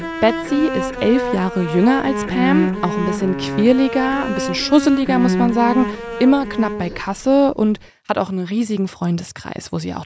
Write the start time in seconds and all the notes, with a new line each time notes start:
0.00 E4
0.47 C4
0.94 B3
1.37 A#3
2.04 G#3
2.29 F#3
2.74 G#3
3.20 C#3
3.66 A#3
4.12 C4
4.59 C#4
5.06 F#3
5.49 G#3
5.94 A#3
6.44 G#3